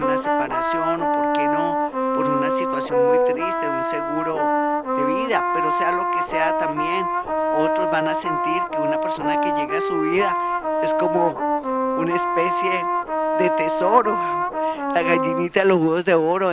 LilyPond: \new Staff \with { instrumentName = "trombone" } { \time 4/4 \tempo 4 = 124 c'8 d'8 e'4 d'2 | c'2 b4 e'4~ | e'4 d'4 c'4 f'4~ | f'4 dis'4 f'4 dis'4~ |
dis'4 f'4 dis'4 d'4 | g'4 f'4 dis'4. d'8 | c'4 f'2 dis'4~ | dis'4 f'4 dis'8 cis'8 c'4 | }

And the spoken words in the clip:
una separación, o por qué no, por una situación muy triste, un seguro de vida, pero sea lo que sea también, otros van a sentir que una persona que llega a su vida es como una especie de tesoro, la gallinita de los huevos de oro